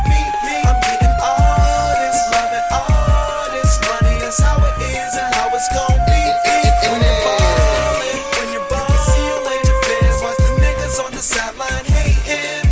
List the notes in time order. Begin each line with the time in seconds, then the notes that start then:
0.00 G#5
0.51 F#5
1.03 F5
2.83 D#5
4.91 F#5
5.96 F5
6.98 D#5
8.04 C#5
9.06 C5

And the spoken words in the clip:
me. me. I'm getting all this love and all this money. That's how it is and how it's gonna be. When you're ballin', when you're ballin', your fans watch the niggas on the sideline hating,